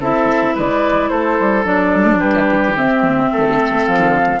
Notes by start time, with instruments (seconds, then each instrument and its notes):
0.00 bassoon C4, clarinet E4, oboe A4, flute E5
0.55 bassoon G#3, oboe B4, flute D5
1.09 bassoon A3, oboe A4, flute C5
1.39 bassoon G3
1.64 bassoon F#3, clarinet D4, flute D5
2.18 bassoon G3, oboe G4, flute B4
2.76 bassoon C4, clarinet C4, flute E5
3.32 bassoon A3, oboe A4
3.86 bassoon F3, flute F5